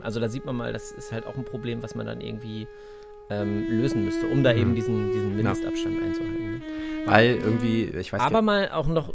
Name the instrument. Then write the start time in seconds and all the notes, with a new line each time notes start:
viola
0.00 G#4
3.38 E4
4.66 F#4
5.32 E4
6.60 D#4
7.26 B3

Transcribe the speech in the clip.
Also da sieht man mal, das ist halt auch ein Problem, was man dann irgendwie ähm, lösen müsste, um da Mhm. eben diesen, diesen Mindestabstand einzuhalten. Ne? Weil irgendwie, ich weiß Aber mal auch noch.